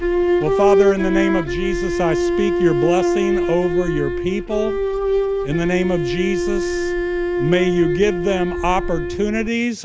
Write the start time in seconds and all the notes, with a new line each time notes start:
0.00 F4
0.45 G4
0.97 E4
1.46 F4
4.49 G4
5.49 F4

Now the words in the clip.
Well, Father, in the name of Jesus, I speak your blessing over your people. In the name of Jesus, may you give them opportunities,